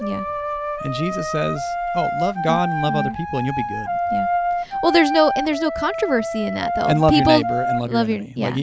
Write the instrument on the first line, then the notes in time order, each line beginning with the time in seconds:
flute
0.00 D5
0.77 D#5
1.54 F5
2.34 G5
3.12 G#5
3.86 F5
4.70 G5
5.50 E5
6.59 F5
6.99 G5
7.42 F5